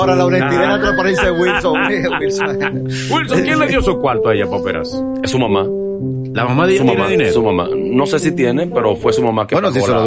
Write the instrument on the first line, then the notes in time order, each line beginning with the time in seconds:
tuba
0.00 C3
0.55 C4
1.09 B3
1.63 C4
2.19 G3
2.71 C3
3.28 C4
3.80 B3
4.11 A3
4.36 B3
4.91 C4
5.47 G3
5.99 C3
6.55 C4
6.80 A#3
7.09 A3
7.64 G3
8.19 F3
8.71 A#3
9.01 A3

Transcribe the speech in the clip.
Ahora la honestidad y la transparencia de Wilson. Wilson. Wilson, ¿quién le dio su cuarto a ella para operarse? Es su mamá. La mamá de ella su tiene mamá, dinero. Su mamá. No sé si tiene, pero fue su mamá que Bueno, si pagó se, lo la-